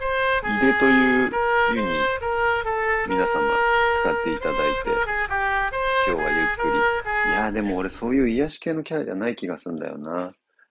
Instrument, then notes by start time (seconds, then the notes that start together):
oboe
0.00 C5
0.42 G#4
1.31 A#4
1.75 C5
2.21 A#4
2.64 A4
3.08 A#4
4.40 C5
4.85 A#4
5.06 G#4
5.29 G4
5.71 C5
6.17 G#4
6.58 A#4
7.05 G#4